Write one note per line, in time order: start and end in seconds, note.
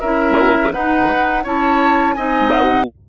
0.00 0.73 C#4
0.00 0.71 E4
0.00 0.71 A#4
0.00 0.71 E5
0.71 1.43 D#4
0.71 1.45 D#4
0.71 1.43 B4
0.71 1.43 F#5
1.43 2.16 C#4
1.43 2.16 E4
1.43 2.14 C#5
1.43 2.14 A5
2.14 2.84 C4
2.14 2.84 D#4
2.14 2.84 D#5
2.14 2.49 G#5
2.51 2.84 F#5